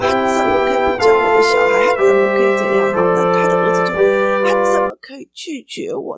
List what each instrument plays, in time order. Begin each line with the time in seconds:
0.00 tuba C4, trombone E4, horn G4, trumpet G5
0.50 tuba B3
0.98 tuba A3, trombone F4, horn A4, trumpet F5
1.50 horn B4
1.96 tuba G3, trombone G4, horn C5, trumpet E5
2.93 tuba F3, trombone A4, trumpet D5
3.94 tuba G3, trombone G4, horn B4
4.42 trombone F4